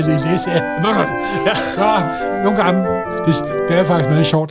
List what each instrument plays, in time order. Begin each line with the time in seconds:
0.00 tuba C4, horn E4, trumpet G4, flute E5
0.20 trumpet A4, flute F#5
0.42 tuba B3, horn D4, trumpet B4, flute G5
0.88 tuba C4, horn E4, trumpet C5
1.08 tuba D4, horn F4
1.29 tuba E4, horn G4
1.54 tuba C4, horn E4, trumpet B4
1.74 tuba D4, horn F4, trumpet A4, flute F5
1.95 tuba C4, horn E4
2.18 tuba B3, horn D4, trumpet G4
2.39 tuba G3, horn B3
2.61 tuba C4, horn C4, flute E5
2.82 tuba A3, trumpet A4
3.04 tuba F3, horn A3, flute D5
3.27 tuba D3, horn F4
3.47 tuba G3, horn B3, trumpet G4
3.92 horn C4, tuba C4, flute E5
4.13 tuba B3, horn D4, flute D5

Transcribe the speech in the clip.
lige læst af. Ja. Nå, nogle gange, det, det er faktisk meget sjovt,